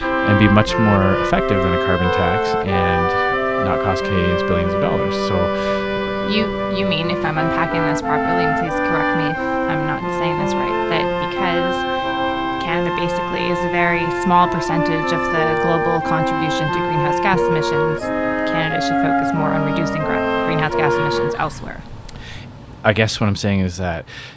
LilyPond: <<
  \new Staff \with { instrumentName = "flute" } { \time 4/4 \tempo 4 = 90 c''4. d''8 e''4 fis''4 | g''8 fis''8 e''4 d''2~ | d''2. e''4 | f''4 g''2 a''4~ |
a''4 g''2 a''4~ | a''2. g''4~ | g''4 a''4 cis''4 dis''4 | f''4 dis''2 cis''4 | }
  \new Staff \with { instrumentName = "oboe" } { \time 4/4 g'4 a'8 b'8 c''2 | d''4. c''4. b'4~ | b'2. g'4 | a'4 d''4 c''2~ |
c''1~ | c''2 d''2 | c''2 ais'4 gis'4~ | gis'4 ais'4 c''4 ais'4 | }
  \new Staff \with { instrumentName = "clarinet" } { \time 4/4 e'4 f'4 g'4 a'4 | g'1~ | g'2~ g'8 f'8 e'8 d'8 | c'4 d'4 e'4 f'4~ |
f'2 e'4 f'4~ | f'1 | e'4 f'2 dis'4 | cis'2 c'4 f'4 | }
  \new Staff \with { instrumentName = "bassoon" } { \time 4/4 c'4 f4 c'4 b8 a8 | b4 c'4 g2~ | g2. c'8 b8 | a4 b4 c'4 f8 g8 |
a8 f8 c'4 c4 f4~ | f4 f'8 e'8 d'8 c'8 ais4 | c'4 f4 ais4 c'4 | cis'4 g4 a4 ais4 | }
>>